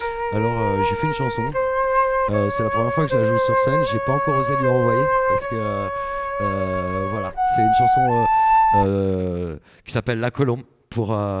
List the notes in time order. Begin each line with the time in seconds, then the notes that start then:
0.00 A#4
1.53 C5
2.32 C#5
3.09 C5
3.86 C#5
4.63 C5
5.40 C#5
7.34 F#5
8.07 A5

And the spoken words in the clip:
alors j'ai fait une chanson. C'est la première fois que je la joue sur scène. J'ai pas encore osé lui envoyer parce que voilà, c'est une chanson qui s'appelle La Colombe pour